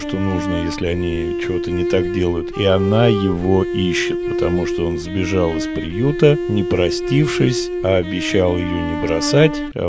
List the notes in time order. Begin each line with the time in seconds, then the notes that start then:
0.00 D4
0.86 F4
2.52 G4
3.40 F4
5.04 D#4
5.91 F4
8.02 D#4
8.45 D4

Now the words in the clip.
что нужно, если они чего-то не так делают. И она его ищет, потому что он сбежал из приюта, не простившись, а обещал ее не бросать, а